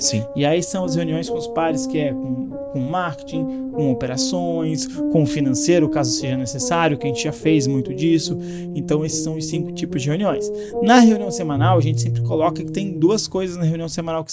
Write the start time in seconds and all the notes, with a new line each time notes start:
0.00 C#4
0.83 C4
1.27 A#3
1.68 C4
2.50 C#4
3.31 C4
3.72 A#3
4.14 C4
4.95 D4
5.77 D#4
6.21 C#4
6.59 B3
6.99 A#3
7.43 G#3
7.83 F#3
8.23 F3
9.08 D#3
9.51 F3
9.89 F#3
10.27 G#3
10.72 A#3
11.54 A#2
12.35 D#3